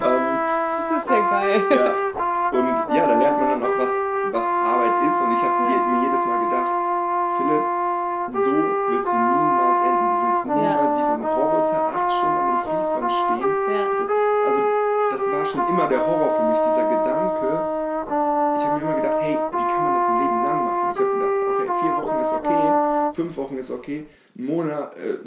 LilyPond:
\new Staff \with { instrumentName = "trombone" } { \time 4/4 \tempo 4 = 83 e'4. f'8 g'4 f'8 e'8 | d'4 g'4 f'2~ | f'2.~ f'8 g'8~ | g'8 f'2 d'4 dis'8~ |
dis'8 f'4 dis'8 f'8 g'4 gis'8~ | gis'4 g'8 f'8 dis'2~ | dis'4 d'4 dis'4 f'4~ | f'4 g'4 f'8 dis'8 d'4 | }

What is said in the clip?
Ähm, das ist ja geil. Ja. Und ja, da lernt man dann auch, was, was Arbeit ist. Und ich habe ja. mir jedes Mal gedacht, Philipp, so willst du niemals enden. Du willst niemals ja. wie so ein Roboter acht Stunden an einem Fließband stehen. Ja. Das, also, das war schon immer der Horror für mich, dieser Gedanke, ich habe mir immer gedacht, hey, wie kann man das ein Leben lang machen? Ich habe gedacht, okay, vier Wochen ist okay, fünf Wochen ist okay, ein Monat, äh,